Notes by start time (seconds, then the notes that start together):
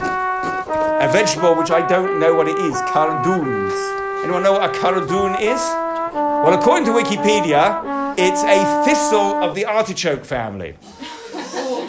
0.00 F#4
0.68 D#4
1.36 E4
1.70 F#4
2.03 G4
2.73 F#4
3.42 G4
5.08 F#4
5.45 E4
6.13 D4
6.81 C#4
7.15 D4
7.48 E4
7.83 C#4
8.16 D4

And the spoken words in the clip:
a vegetable which I don't know what it is, cardoons. Anyone know what a cardoon is? Well, according to Wikipedia, it's a thistle of the artichoke family.